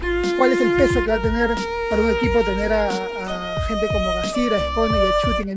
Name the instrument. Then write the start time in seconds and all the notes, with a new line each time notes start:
violin
0.01 F4
1.08 A#4
3.26 D#5
4.33 D5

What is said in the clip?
cuál es el peso que va a tener para un equipo tener a, gente como Gasir, a Scone y a Chuti en el